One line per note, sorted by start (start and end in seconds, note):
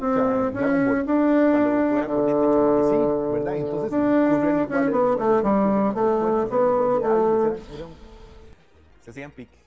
0.00 0.52 C4
0.53 1.05 C#4
1.05 2.06 D4
2.06 3.87 D3
3.90 4.67 D4
4.68 4.90 C#4
4.90 5.16 B3
5.18 5.42 A3
5.42 5.94 G3
5.94 6.46 A3
6.49 7.00 B3
7.00 7.52 A3